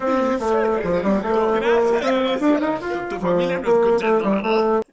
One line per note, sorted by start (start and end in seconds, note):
0.00 0.39 C4
0.39 0.79 A3
0.83 1.03 F3
1.03 1.22 G3
1.22 1.62 A3
1.62 2.01 A#3
2.01 2.40 C4
2.40 2.60 D4
2.60 2.80 D#4
2.80 3.20 F4
3.21 3.61 F3
3.64 4.00 A#3
4.00 4.21 A3
4.23 4.42 G3
4.42 4.82 A3